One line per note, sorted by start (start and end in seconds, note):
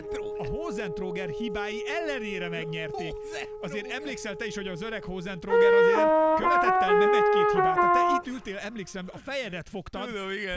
0.00 5.49 G#4
5.49 5.95 A#4
5.95 6.41 D#4
6.43 6.65 F4
6.65 6.87 F#4
6.87 7.56 G#4
7.56 7.76 F#4
7.76 8.22 F4